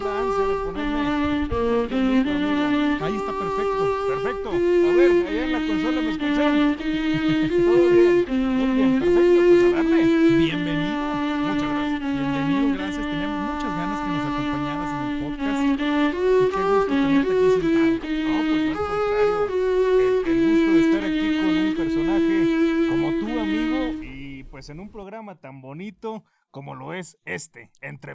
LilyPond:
\new Staff \with { instrumentName = "viola" } { \time 4/4 \tempo 4 = 80 g'4 d'4 ais8 c'8 d'4 | g'2 f'4 dis'4~ | dis'16 d'8. dis'4 f'4 c'4 | f'4 e'4 d'2 |
cis'4 d'2.~ | d'8 cis'8 d'8 fis'8 g'8 cis'8 fis'8 e'8 | dis'4 gis'4 fis'4 e'4 | dis'4 e'2 dis'4 | }